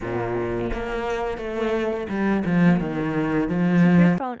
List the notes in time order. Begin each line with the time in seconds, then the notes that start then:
0.01 A#2
0.73 A#3
1.37 A3
2.08 G3
2.45 F3
2.79 D#3
3.49 F3